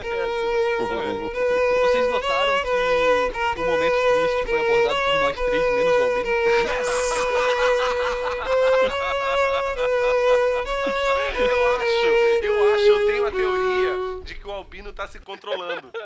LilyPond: \new Staff \with { instrumentName = "violin" } { \time 4/4 \tempo 4 = 135 ais'2. b'4~ | b'4 cis''4 b'4. ais'8 | b'2 ais'4 cis''4 | b'2 ais'4 b'4~ |
b'2. c''4 | cis''2 b'2 | cis''4. b'4 ais'4. | gis'2 fis'2 | }